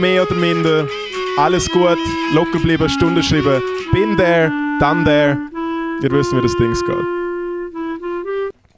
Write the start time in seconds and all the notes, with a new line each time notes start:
0.00 G#4
1.10 F#4
1.66 E4
2.75 C#4
3.32 F#4
3.84 E4
4.39 D4
5.51 E4
6.06 F4
7.71 E4
7.99 F4
8.24 G4